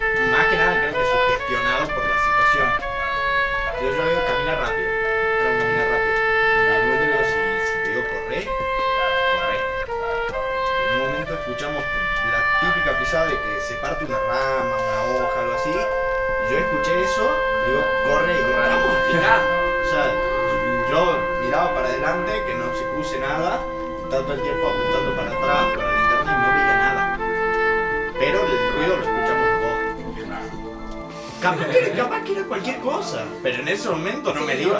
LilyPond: \new Staff \with { instrumentName = "oboe" } { \time 4/4 \tempo 4 = 64 a'4 b'8 cis''8 d''4 cis''4 | b'4 a'2.~ | a'4 c''4. ais'8 c''4 | d''2. c''4~ |
c''1~ | c''1~ | c''2 b'4 c''8 d''8 | g'4 a'4 b'4 a'4 | }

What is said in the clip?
Más que nada creo que sugestionado por la situación. Entonces yo le digo, camina rápido. Un caminar rápido. Y en un momento le digo, si, si te digo corre, corre. Y en un momento escuchamos la típica pisada de que se parte una rama, una hoja, algo así. Yo escuché eso, digo, corre y entramos a picar. O sea, yo miraba para adelante, que no se cruce nada. Estaba todo el tiempo apuntando para atrás con la linterna y no veía nada. Pero el ruido lo escuchamos los dos. Capaz que, capaz que era cualquier cosa, pero en ese momento no me dio.